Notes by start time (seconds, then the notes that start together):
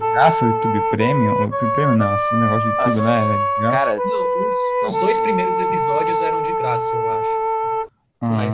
0.00 A4
0.97 B4
1.49 C#5
1.97 D5
2.96 C#5
3.95 B4
4.90 A4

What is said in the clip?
graça o YouTube Premium? O YouTube Premium não, o negócio de YouTube Nossa, lá era de graça. Cara, Não, os, Não os dois sei. primeiros episódios eram de graça, eu acho. Mas